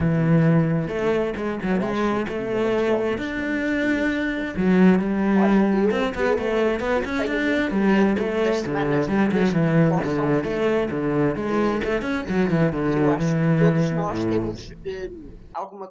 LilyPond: \new Staff \with { instrumentName = "cello" } { \time 4/4 \tempo 4 = 132 e2 a4 gis8 fis8 | gis4 a2 d'4~ | d'2 fis4 g4~ | g4 c'8 b8 a4 b8 cis'8 |
d'4 g4 a4 d4 | g8 fis8 e4 d4 a4 | d4 gis4 a8 cis'8 fis8 e8 | d4 e2 a,4 | }